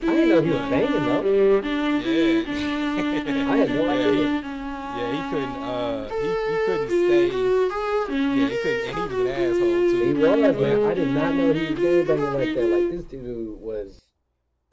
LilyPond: \new Staff \with { instrumentName = "viola" } { \time 4/4 \tempo 4 = 148 e'4 cis'4 d'4 g4 | d'4 e'4 d'2 | cis'4 d'2 cis'4~ | cis'2. a'4~ |
a'4 f'4 fis'4 gis'4 | cis'4 ais'4 gis'8 fis'8 f'4~ | f'4 cis'4 gis4 cis'4~ | cis'8 dis'8 f'8. fis'16 gis'8 dis'8 f'4 | }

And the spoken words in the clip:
I didn't know he was banging though. Yeah, I had no yeah, idea. He, yeah, he couldn't. Uh, he he couldn't stay. Yeah, he couldn't, and he was an asshole too. He was, But- man. I did not know he was game banging like that. Like this dude was